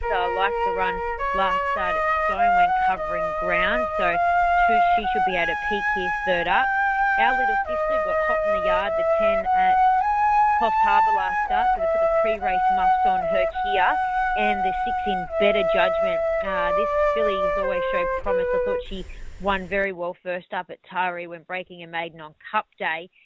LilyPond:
\new Staff \with { instrumentName = "flute" } { \time 4/4 \tempo 4 = 102 ais'2 cis''4 dis''4 | f''8 fis''8 dis''2 f''4~ | f''8 fis''8 gis''2 g''4~ | g''4 dis''2 e''4 |
fis''4 gis''4 a''4 gis''8 fis''8 | e''4 fis''4. e''8 fis''4~ | fis''2 e''2 | d''2 c''4 b'4 | }